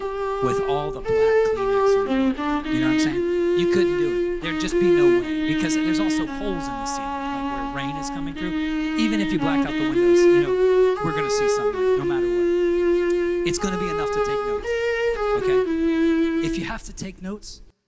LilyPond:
\new Staff \with { instrumentName = "viola" } { \time 4/4 \tempo 4 = 115 g'2 a'4 g'4 | c'8 d'8 dis'4 f'2~ | f'8 dis'8 f'4 dis'2 | cis'1 |
dis'2 cis'8 dis'8 f'4 | fis'4 gis'4. fis'8 f'4~ | f'2 gis'2 | ais'4 gis'8 fis'8 e'2 | }